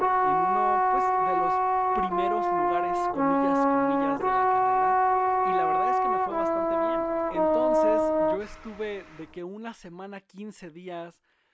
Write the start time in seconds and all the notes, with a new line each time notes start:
0.00 F#4
2.10 F4
3.14 C#4
4.21 F#4
6.30 E4
7.33 D#4